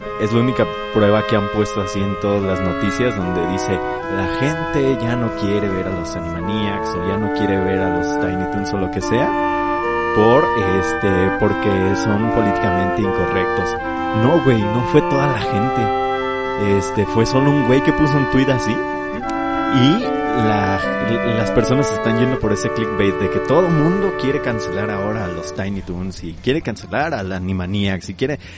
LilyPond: <<
  \new Staff \with { instrumentName = "flute" } { \time 4/4 \tempo 4 = 75 dis''2. e''4 | fis''4 gis''4 e''2 | cis''4 fis''2~ fis''16 a''8.~ | a''16 ais''4 g''2 f''8.~ |
f''16 g''2 a''4 g''8.~ | g''16 a''2.~ a''8. | g''4 fis''4 e''2 | d''1 | }
  \new Staff \with { instrumentName = "oboe" } { \time 4/4 c''2. cis''4 | b'1 | a'2.~ a'16 d''8.~ | d''2~ d''16 c''8 ais'8 a'8.~ |
a'16 d''4 c''4. d''8 e''8.~ | e''4~ e''16 d''2~ d''8. | e''4 d''2 cis''4 | a'1 | }
  \new Staff \with { instrumentName = "clarinet" } { \time 4/4 gis'1 | fis'4 e'2.~ | e'4 d'2~ d'16 f'8.~ | f'4~ f'16 e'8 d'8 e'4 f'8.~ |
f'4~ f'16 e'4 f'4 g'8.~ | g'4~ g'16 fis'2~ fis'8. | e'4 a'4 b'4 a'8 g'8 | fis'1 | }
  \new Staff \with { instrumentName = "bassoon" } { \time 4/4 gis2. cis'4 | dis'4 e'4 gis2 | a4 d2~ d16 d'8.~ | d'16 ais4. b8 c'8 cis'8 d'8 c'16~ |
c'16 ais4 c'4 f4 c'8.~ | c'4~ c'16 d'2~ d'8. | cis'4 d'4 g4 a4 | d1 | }
>>